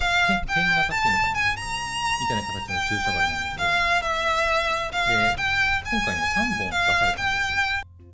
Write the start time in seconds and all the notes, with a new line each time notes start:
0.00 F5
0.48 G5
0.90 A5
1.34 G#5
1.56 A#5
2.67 G5
3.58 F5
4.02 E5
4.92 F5
5.37 G5
5.85 G#5
6.71 F5
7.17 G5